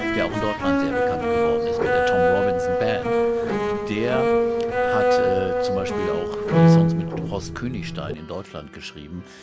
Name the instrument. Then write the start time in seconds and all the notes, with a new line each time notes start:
double bass
0.00 E4
0.31 D#4
0.60 C#4
0.90 B3
1.20 A#3
1.85 B3
3.03 A#3
3.50 G#3
4.10 A#3
4.70 B3
5.89 G#3
6.51 E3